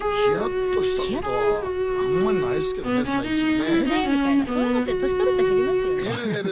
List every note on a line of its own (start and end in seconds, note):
0.00 0.39 G#4
0.39 1.20 F#4
1.22 1.61 G#4
1.61 2.83 F#4
2.83 3.04 B3
3.04 3.23 C#4
3.23 3.64 D#4
3.67 3.85 E4
3.85 4.03 D#4
4.03 4.44 C#4
4.47 4.86 B3
4.86 6.07 F#4